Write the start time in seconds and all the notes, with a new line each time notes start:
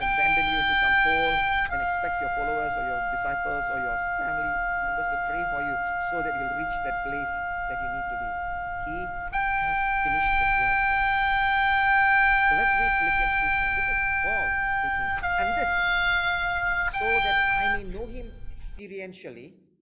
0.00 G5
1.69 F5
9.31 G5
15.22 F5
16.93 G5